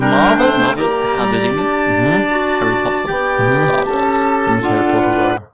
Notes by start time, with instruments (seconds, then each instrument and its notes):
0.00 bassoon G3, clarinet D4, oboe A#4, flute G5
0.37 bassoon A3, oboe C5
0.75 bassoon A#3, clarinet G4, oboe D5, flute A#5
1.17 bassoon G3
1.54 bassoon D4, flute A5
2.30 clarinet F#4
3.04 bassoon B3, clarinet G4, flute G5
3.84 bassoon C#4, oboe A4, flute A5
4.60 bassoon D4, clarinet F4, flute F#5
5.01 oboe B4